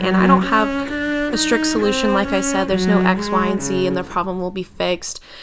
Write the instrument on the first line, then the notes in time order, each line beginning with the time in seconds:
cello
0.00 F#3
0.42 C#4
0.88 D4
1.32 D#4
1.82 C4
2.23 C#4
2.71 F#3
3.16 G#3
3.58 C#3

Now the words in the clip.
and I don't have a strict solution. Like I said, there's no X, Y, and Z, and the problem will be fixed.